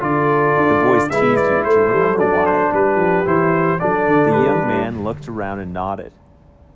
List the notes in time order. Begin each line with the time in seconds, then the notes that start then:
0.00 D3 F4 A4 D5
0.56 D4
1.09 G#3 E4 B4 E5
1.36 D5
1.64 A3 A4 C5
1.92 G3
2.15 F#3 D4 D5
2.46 C5
2.72 G3 G4 B4
2.95 F3
3.25 E3 E4 C5
3.79 F#3 D4 A4 D5
4.07 D3
4.32 G3 B4
4.61 G4